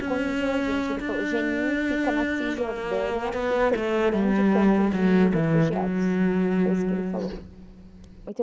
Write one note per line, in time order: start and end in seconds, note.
0.00 0.99 C#4
1.00 2.57 D4
2.57 3.33 A#3
3.33 3.72 B3
3.76 4.12 A3
4.12 4.91 G3
4.93 5.32 F#3
5.33 5.72 E3
5.72 7.30 F#3